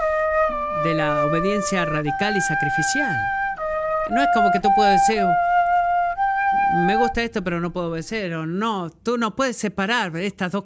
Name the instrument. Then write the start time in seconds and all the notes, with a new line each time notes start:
flute
0.00 D#5
0.49 D5
2.05 G5
3.57 D#5
4.09 F5
4.62 G5
5.14 F5
6.14 G5